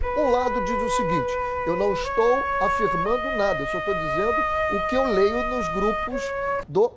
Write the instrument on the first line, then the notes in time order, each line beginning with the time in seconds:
flute
0.01 B4
2.04 C#5
3.05 D#5
6.11 C#5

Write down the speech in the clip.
Um lado diz o seguinte: eu não estou afirmando nada, eu só estou dizendo o que eu leio nos grupos do